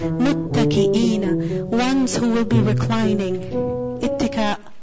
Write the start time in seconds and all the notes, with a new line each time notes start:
0.00 E3
0.51 D3
0.75 G3
1.01 F#3
1.24 E3
1.48 F#3
2.51 B2
3.01 F#3
3.51 B3
4.02 C#4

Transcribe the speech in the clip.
متكئين ones who will be reclining اتكاء